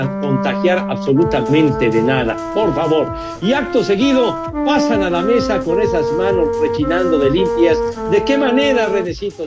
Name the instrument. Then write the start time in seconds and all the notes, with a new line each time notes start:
bassoon
0.00 G3
1.14 A3
2.24 E4
3.41 F4
3.98 E4
4.52 D4
5.09 C4
5.67 A#3
6.80 C4
7.36 A#3
7.95 A3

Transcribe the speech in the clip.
a contagiar absolutamente de nada, por favor. Y acto seguido, pasan a la mesa con esas manos rechinando de limpias. ¿De qué manera, Renecito,